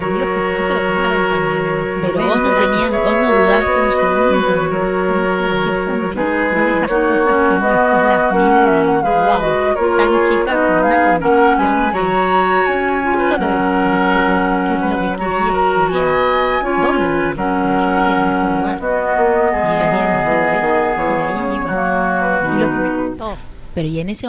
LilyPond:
<<
  \new Staff \with { instrumentName = "flute" } { \time 4/4 \tempo 4 = 83 cis''2. dis''4 | e''4 dis''4 cis''2~ | cis''8 b'4 cis''4 dis''4 fis''8 | e''16 fis''16 f''8 dis''8 cis''4 dis''8 f''8 fis''8 |
gis''8 ais''4 gis''4 fis''4.~ | fis''4 ais''4 gis''2 | fis''2 dis''2~ | dis''4 cis''4.~ cis''16 b'4~ b'16 | }
  \new Staff \with { instrumentName = "oboe" } { \time 4/4 ais'2. b'4 | cis''4. b'4 ais'4.~ | ais'8 gis'4 fis'2~ fis'8~ | fis'8 b'4 ais'8 gis'8 fis'8 gis'8 ais'8 |
b'8 cis''4.~ cis''16 b'16 ais'4.~ | ais'8 b'8 cis''8 ais'8 dis''4 cis''8 b'8 | ais'2 fis'4 gis'4~ | gis'2 fis'2 | }
  \new Staff \with { instrumentName = "clarinet" } { \time 4/4 fis'1 | gis'8 fis'2.~ fis'8~ | fis'8 dis'8 e'8 dis'8 cis'8 b4 cis'8~ | cis'8 gis'8 fis'8 f'4 dis'4 cis'8~ |
cis'8 fis'4. f'8 cis'4.~ | cis'4 fis'2 f'4 | cis'2 b2~ | b2 ais4 dis'4 | }
  \new Staff \with { instrumentName = "bassoon" } { \time 4/4 fis2. b4~ | b8 ais8 b4. fis4.~ | fis8 gis4 ais4 b4 ais8~ | ais8 gis4 ais4 b4 ais8 |
gis8 fis4 cis'4 fis4.~ | fis2 b4 cis'4 | fis2 b8 ais8 gis8 fis8 | e8 dis8 e8 cis8 fis4 b,4 | }
>>